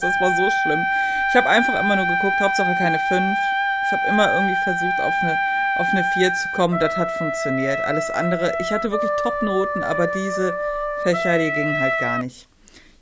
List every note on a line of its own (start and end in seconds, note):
0.00 6.67 G5
6.71 8.91 E5
8.91 11.12 D5
11.12 12.21 E5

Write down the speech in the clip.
Das war so schlimm. Ich habe einfach immer nur geguckt, Hauptsache keine fünf. Ich habe immer irgendwie versucht, auf eine, auf eine 4 zu kommen. Das hat funktioniert. Alles andere, ich hatte wirklich Top-Noten, aber diese Fächer, die gingen halt gar nicht.